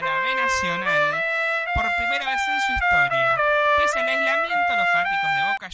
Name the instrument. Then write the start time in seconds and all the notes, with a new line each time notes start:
trumpet
0.01 C5
0.85 D5
1.12 E5
1.66 F5
2.25 G5
2.80 F5
3.10 E5
3.36 D5
3.92 E5
4.49 F5
5.05 G5